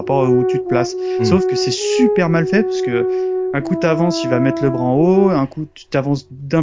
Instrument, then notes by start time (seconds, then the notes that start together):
horn
0.00 F#4
0.65 F4
0.87 F#4
1.77 G#4
2.25 F#4
3.57 E4
4.95 F#4